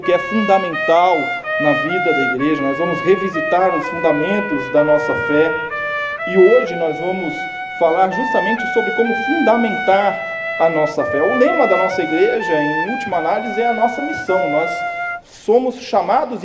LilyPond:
\new Staff \with { instrumentName = "trumpet" } { \time 4/4 \tempo 4 = 126 cis''4. dis''8 f''4 dis''4 | f''4 cis''2 dis''8 cis''8 | b'2 ais'2 | d''4 e''4 fis''2~ |
fis''4 a''4 fis''4 g''4 | fis''4 e''2 d''4 | e''4 fis''4 a''4 g''8 fis''8~ | fis''2 f''2 | }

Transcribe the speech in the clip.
que é fundamental na vida da igreja. Nós vamos revisitar os fundamentos da nossa fé. E hoje nós vamos falar justamente sobre como fundamentar a nossa fé. O lema da nossa igreja, em última análise, é a nossa missão. Nós somos chamados